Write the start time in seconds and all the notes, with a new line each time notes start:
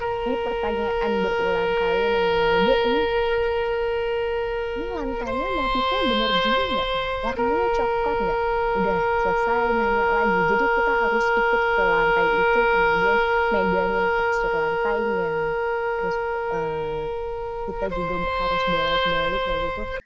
0.00 A#4
5.25 C5
7.36 A#4
17.90 C5